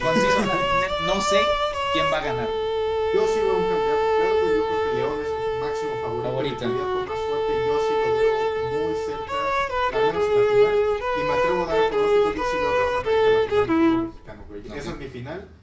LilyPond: \new Staff \with { instrumentName = "violin" } { \time 4/4 \tempo 4 = 136 b'4 cis''4 d''2 | cis''4 a'2.~ | a'1~ | a'2. fis'4 |
a'1~ | a'4 cis''4 b'8 a'8 gis'4~ | gis'4 b'4. a'8 gis'4 | b'4. a'4 gis'8 e'4 | }